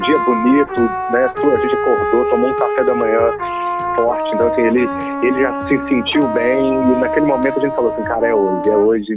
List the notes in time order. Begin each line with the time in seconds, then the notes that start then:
0.00 F4
0.68 F#4
1.35 G#4
3.39 F4
4.09 D#4
4.75 C#4
6.14 D#4
8.18 D4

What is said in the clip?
dia bonito, né? A gente acordou, tomou um café da manhã, forte. Então, assim, ele, ele já se sentiu bem e naquele momento a gente falou assim, cara, é hoje, é hoje,